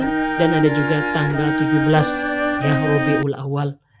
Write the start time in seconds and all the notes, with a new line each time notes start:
0.00 D#4 A#4 G5
0.65 D4 F4 G#5
1.32 D#4 G5
1.93 B3 D4 D5
2.61 C4 D#4 D#5